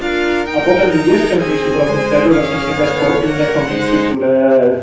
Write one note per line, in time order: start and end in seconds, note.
0.00 0.45 D4
0.00 0.46 F4
0.00 1.37 A#4
0.00 0.45 F5
0.45 1.37 D#4
0.45 1.82 D#4
0.45 0.91 G5
0.91 1.37 A#5
1.37 1.86 C4
1.37 1.84 G#4
1.37 2.30 G#5
1.82 2.31 G#3
1.82 3.21 G#4
1.82 2.31 C5
2.30 2.75 C#4
2.30 3.67 C#5
2.30 3.22 F5
2.75 3.21 B3
3.23 3.69 A#3
3.23 3.69 A#4
3.23 4.15 F#5
3.67 4.15 G#3
3.67 4.15 D#4
3.67 4.13 C5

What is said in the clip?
a potem jeszcze mniejszy procent z tego zacznie sięgać po inne komiksy, które,